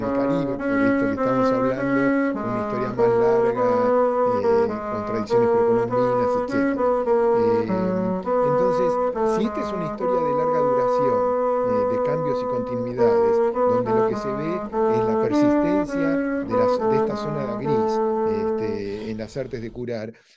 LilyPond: \new Staff \with { instrumentName = "bassoon" } { \time 4/4 \tempo 4 = 102 cis4 cis'4 c'4 cis'4 | gis4 ais4 b4. ais8 | gis4 ais4 b4 cis'8 b8 | ais4 fis4 b4. a8 |
gis4 b2.~ | b2 ais4 b8 a8 | gis4 a4 d'4 cis'4 | b8 a8 gis4 a2 | }